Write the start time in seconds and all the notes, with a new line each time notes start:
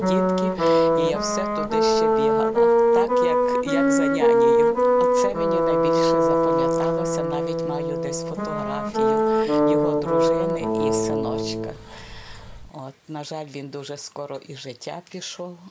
0.00 F#3
0.57 E3
1.13 G#3
1.69 A3
2.53 A#3
3.07 B3
3.65 C#4
4.19 A#3
4.74 B3
5.34 E3
8.36 G#3
8.92 A3
9.46 D3
10.04 E3
10.59 A2